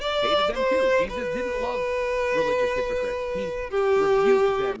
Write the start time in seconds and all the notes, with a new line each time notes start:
0.00 D5
0.54 C5
1.08 B4
3.70 G4